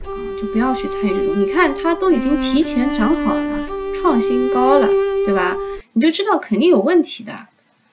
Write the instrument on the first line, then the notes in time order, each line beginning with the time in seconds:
viola
0.04 G4
2.09 C4
2.62 D4
3.67 G4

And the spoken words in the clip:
啊，就不要去参与这种。你看，它都已经提前涨好了，创新高了，对吧？你就知道肯定有问题的，